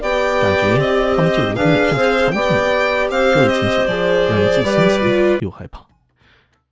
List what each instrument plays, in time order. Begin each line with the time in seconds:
0.00 bassoon B3, viola G4, clarinet D5, violin G5
0.78 bassoon C4, violin D#5
1.16 clarinet C5
1.55 bassoon D4, viola G#4, clarinet B4, violin F5
1.96 bassoon C4, clarinet C5
2.31 bassoon B3, viola G4, clarinet D5, violin G5
3.10 bassoon C4, clarinet C5, violin F5
3.48 violin D#5
3.86 bassoon F3, viola G#4, violin D5
4.62 bassoon G3, viola G4, clarinet B4
5.01 viola F4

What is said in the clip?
感觉他们就如同李炫所操纵的一样，这一情形让人既新奇又害怕。